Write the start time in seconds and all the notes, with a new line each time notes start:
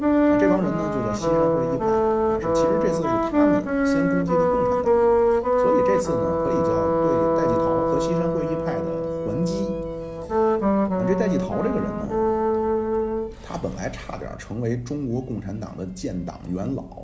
0.00 D4
0.60 G#3
1.19 E3
1.78 A3
2.41 E3
3.01 E4
3.31 D4
3.64 C#4
4.27 B3
4.83 A#3
5.42 B3
6.03 E3
10.28 A3
10.60 G3
10.88 F#3
11.48 G#3
12.07 A3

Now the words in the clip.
啊。这帮人呢，就叫西山会议派啊，是其实这次是他们先攻击的共产党，所以这次呢，可以叫对戴季陶和西山会议派的还击啊。这戴季陶这个人呢，他本来差点成为中国共产党的建党元老